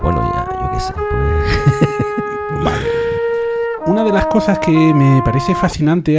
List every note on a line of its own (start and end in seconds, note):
0.00 0.46 F4
0.46 0.94 F#4
0.96 2.82 G#4
2.82 3.77 A#4
3.80 4.74 D#4
4.74 5.69 F4